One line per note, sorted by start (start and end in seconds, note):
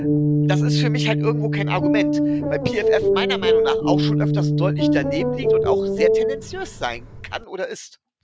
0.00 1.80 D3
1.80 2.40 D4
2.42 2.62 C#4
2.62 2.80 B3
2.80 3.00 A3
3.01 3.41 G3
3.42 3.81 A3
3.81 4.78 D3
4.78 4.98 D4
5.03 5.19 C#4
5.19 5.39 B3
5.43 5.63 A3
5.63 5.97 G3
5.97 6.37 A3